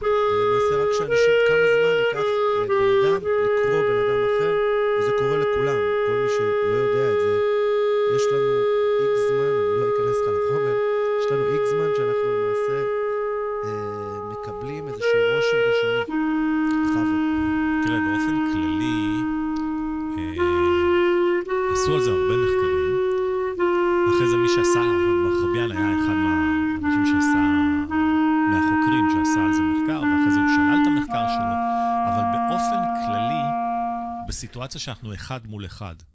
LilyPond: \new Staff \with { instrumentName = "clarinet" } { \time 4/4 \tempo 4 = 56 gis'4 ais'4 gis'8 g'8 gis'4~ | gis'1~ | gis'1~ | gis'2 ais'4 dis'4~ |
dis'2. f'4 | fis'2 f'2 | dis'4 d'4 dis'2 | d'4 ais2. | }